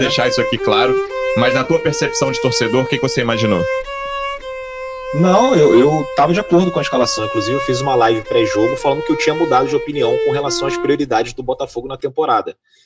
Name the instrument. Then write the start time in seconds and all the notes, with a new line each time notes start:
violin
0.00 C5
0.58 G4
1.09 C5
1.63 A#4
3.29 C5
3.84 C#5
4.41 C5
6.59 C#5
8.25 C5
8.78 A#4
9.93 A4
10.45 F4